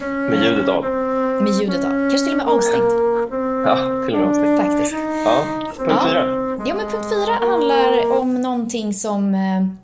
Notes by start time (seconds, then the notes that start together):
0.00 C#4
0.81 C4
1.67 C#4
2.45 A#3
3.30 C4
4.11 D4
4.91 D#4
5.77 C4
6.58 G#3
7.39 A#3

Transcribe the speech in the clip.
Med ljudet av. Med ljudet av. Kanske till och med avstängt. Ja, till och med avstängt. Faktiskt. Ja, punkt Ja. fyra. Ja, men punkt fyra handlar om någonting som